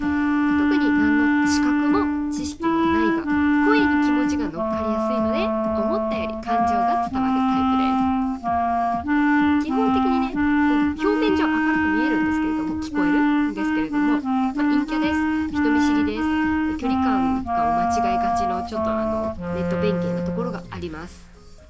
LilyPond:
\new Staff \with { instrumentName = "clarinet" } { \time 4/4 \tempo 4 = 93 d'1 | e'4 d'2 a4~ | a2 ais4 c'4~ | c'4 ais4 d'4 c'4 |
d'4 dis'2. | d'4 dis'8 d'8 c'8 d'8 dis'4 | d'4 dis'4 c'4 ais4~ | ais4 a4 f2 | }